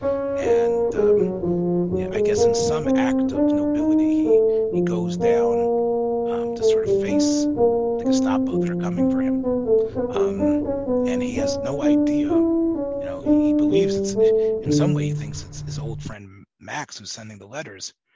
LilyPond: \new Staff \with { instrumentName = "tuba" } { \time 4/4 \tempo 4 = 127 cis'4 ais4 gis8 fis8 f4 | fis8 gis8 ais4 c'4 d'4 | dis'4 a4 f4 ais4~ | ais2 a8 g8 d'4 |
ais4 c'4 f4 c'4 | b8 a8 b8 g8 d'8 cis'8 b4 | cis'4 d'4 e'4 cis'4 | d'4 g4 a4 d4 | }